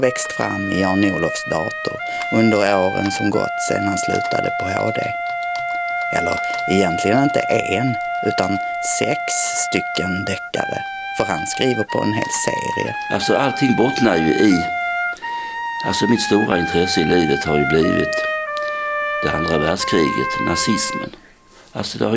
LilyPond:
\new Staff \with { instrumentName = "trumpet" } { \time 4/4 \tempo 4 = 91 dis''2. f''4 | g''4 f''2.~ | f''1~ | f''1 |
g''2 ais''4. gis''8 | g''2 f''4 ais''4~ | ais''8 gis''8 g''4. f''8 dis''4 | d''2 c''2 | }